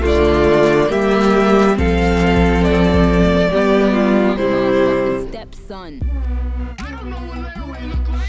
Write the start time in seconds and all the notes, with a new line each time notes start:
0.00 D3 A3 F4 D5
0.87 G3 A#3 G4 E5
1.74 F3 C4 A4 F5
2.63 D5
3.50 G3 B3 G4
3.93 F4
4.36 C3 G3 E4 C5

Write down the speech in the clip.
She ain't a Nicki fan, then the bitch deaf dumb. You ain't my son, you my motherfucking stepson. I don't know what layaway look like.